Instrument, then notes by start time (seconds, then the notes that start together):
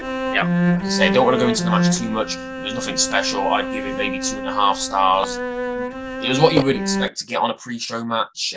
cello
0.00 C4
0.40 F3
0.80 G3
1.18 A3
1.57 F3
1.98 C4
5.14 B3
5.91 C4
6.73 G3